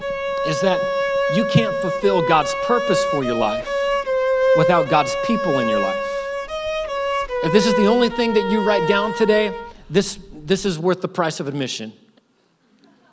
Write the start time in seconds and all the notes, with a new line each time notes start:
0.00 C#5
2.02 B4
2.40 C#5
3.21 D#5
3.65 C#5
4.05 C5
4.86 C#5
6.48 D#5
6.87 C#5
7.28 B4
8.09 A#4